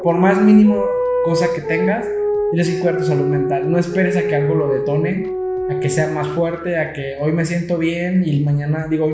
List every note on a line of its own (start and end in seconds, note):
0.00 0.63 F#4
0.63 1.60 B4
1.63 1.95 A4
1.96 2.57 G#4
2.57 3.86 F#4
3.89 5.15 G#4
5.15 6.44 F#4